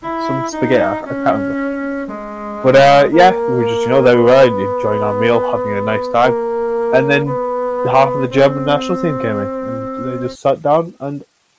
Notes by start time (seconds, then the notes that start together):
0.02 E4
0.52 D#4
1.04 C#4
2.07 G#3
3.11 A#3
4.11 B3
6.22 A#3
7.25 B3
8.29 C4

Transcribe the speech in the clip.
some spaghetti. I can't remember. But uh, yeah, we were just you know there we were enjoying our meal, having a nice time, and then half of the German national team came in and they just sat down and